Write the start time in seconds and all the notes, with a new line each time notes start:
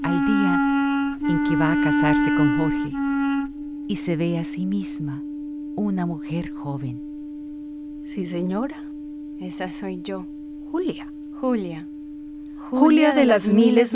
0.00 C#4
1.20 D4
2.89 C#4
3.47 D4